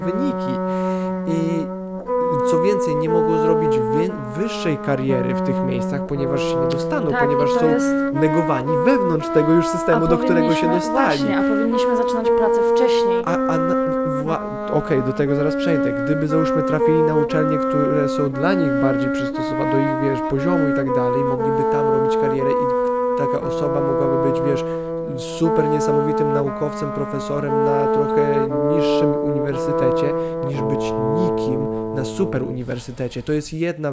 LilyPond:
\new Staff \with { instrumentName = "bassoon" } { \time 4/4 \tempo 4 = 59 fis2 b4 a4 | gis4 fis4 e4 b8 cis'8 | dis'8 b8 e'4 dis'4 cis'8 b8 | ais4 c'4 gis4 cis'4 |
c'8 ais8 c'4 cis'4 dis'4 | cis'8 b8 a4 b4 e4~ | e4 a4 gis4 a4 | d4 e4 a,2 | }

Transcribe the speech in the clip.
wyniki. I co więcej, nie mogą zrobić wyższej kariery w tych miejscach, ponieważ się nie dostaną, tak, ponieważ są jest... negowani wewnątrz tego już systemu, do którego się dostali. Właśnie, a powinniśmy zaczynać pracę wcześniej. A, a okej, do tego zaraz przejdę. Gdyby załóżmy trafili na uczelnie, które są dla nich bardziej przystosowane do ich, wiesz, poziomu i tak dalej, mogliby tam robić karierę i taka osoba mogłaby być, wiesz, super niesamowitym naukowcem, profesorem na trochę niższym uniwersytecie, niż być nikim na super uniwersytecie. To jest jedna